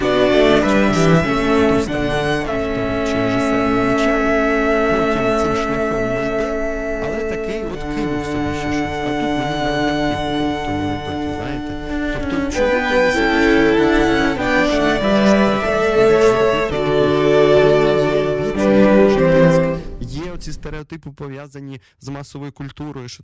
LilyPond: <<
  \new Staff \with { instrumentName = "violin" } { \time 4/4 \tempo 4 = 97 d''4 e''2 fis''4 | e''1~ | e''1~ | e''8 fis''2.~ fis''8~ |
fis''1~ | fis''16 g''2 fis''4 g''8 fis''16~ | fis''16 e''2~ e''8. d''4~ | d''2 b'4 c''4 | }
  \new Staff \with { instrumentName = "violin" } { \time 4/4 fis'4 b'8 g'8 a'2~ | a'1~ | a'1~ | a'1~ |
a'1~ | a'16 b'4 a'2 d''8.~ | d''2 cis''4 a'4~ | a'2 g'2 | }
  \new Staff \with { instrumentName = "viola" } { \time 4/4 d'2 cis'4 d'4 | cis'1~ | cis'1~ | cis'8 d'2.~ d'8~ |
d'1~ | d'4~ d'16 e'2 d'8.~ | d'16 b'4 a'4.~ a'16 fis'4~ | fis'2 d'4 c'4 | }
  \new Staff \with { instrumentName = "cello" } { \time 4/4 b8 a8 g8 e8 a4 d4 | a1~ | a1~ | a8 d2.~ d8~ |
d2.~ d16 d'8 cis'16~ | cis'16 b4 cis'4 d'8 cis'8 b8 a16~ | a16 g4 a4.~ a16 d4~ | d2 g4 e4 | }
>>